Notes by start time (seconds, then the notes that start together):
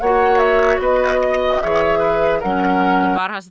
0.00 A#3 F#4 C#5 F#5
0.38 E5
0.78 B3 B4 D#5
1.20 D#5
1.60 E3 G#4 C#5 E5
1.98 B4
2.40 F#3 C#4 A#4 F#5